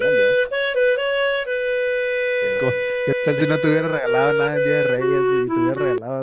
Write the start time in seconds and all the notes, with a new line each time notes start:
0.00 B4
0.51 C#5
0.75 B4
0.97 C#5
1.45 B4
4.02 A#4
4.52 B4
4.98 F#4
5.47 E4
5.73 F#4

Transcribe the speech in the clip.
grande, ¿verdad? Pero. ¿Qué tal si no te hubiera regalado nada en Día de Reyes y te hubiera regalado